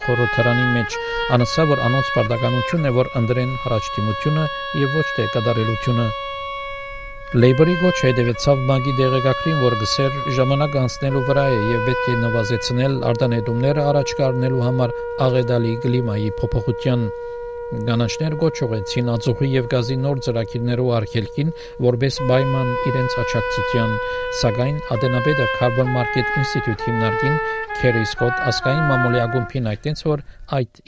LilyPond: \new Staff \with { instrumentName = "oboe" } { \time 4/4 \tempo 4 = 65 gis'4 ais'8 cis''4 c''8 cis''4~ | cis''1 | c''4 cis''2. | b'2 ais'2~ |
ais'1~ | ais'1 | b'2. c''4 | gis'4 a'4 gis'8 fis'8 f'4 | }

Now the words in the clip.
խորհրդարանի մեջ, անասա որ անոնց բարդականությունն է, որ ընդրեն հարաճտիմությունը եւ ոչ թե կդարելությունը։ Լեյբորի գոչ հետևեցավ մագի դեղեկակրին, որ գսեր ժամանակ անցնելու վրա է եւ պետք է նվազեցնել արտանետումները առաջ կառնելու համար աղեդալի գլիմայի փոփոխության Գանաչներ գոչողեցին ածուխի եւ գազի նոր ծրագիրներով արգելքին որբես պայման իրենց աճակցության սակայն Ադենաբեդը Carbon Market Institute հիմնարկին Քերի Սկոտ ասկային մամուլի ագումբին այդտենց որ այդ